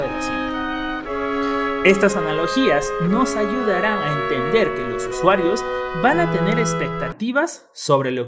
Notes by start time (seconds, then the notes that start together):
0.00 C4 D#4 D#5 G#5
0.53 F#5
1.04 C#4 G#4 C#5 E5
2.04 G#3 C5 D#5
3.07 C#4 C#5 E5
3.56 B3
4.11 A#3 F#4
5.10 B3 B4 D#5
6.11 E3 G#4 E5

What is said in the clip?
del asiento. Estas analogías nos ayudarán a entender que los usuarios van a tener expectativas sobre lo